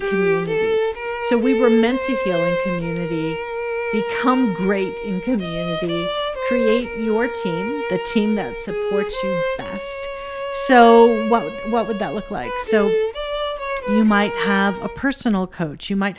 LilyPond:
\new Staff \with { instrumentName = "violin" } { \time 4/4 \tempo 4 = 128 g'4 a'4 ais'4 a'4 | c''2 ais'2~ | ais'2.~ ais'8 dis''8~ | dis''8 d''4 c''4 ais'4.~ |
ais'2~ ais'8 gis'4 c''8~ | c''8 cis''2.~ cis''8~ | cis''2~ cis''8 b'8 a'4 | d''4 cis''8 b'8 ais'2 | }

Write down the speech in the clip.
community. So we were meant to heal in community, become great in community, create your team, the team that supports you best. So what what would that look like? So you might have a personal coach, you might